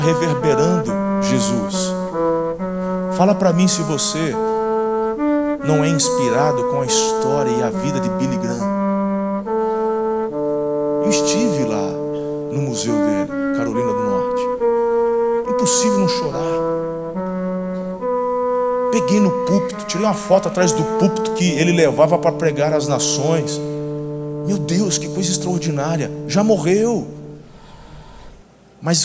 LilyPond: \new Staff \with { instrumentName = "bassoon" } { \time 4/4 \tempo 4 = 70 b8 a8 g4 fis8 e8 fis4 | gis4 a4 d'8 cis'8 b4 | a4 fis4 g4 a4 | d2. d'8 cis'8 |
b4 ais4 b4 e4 | fis4 b2 gis4 | a4 d2.~ | d1 | }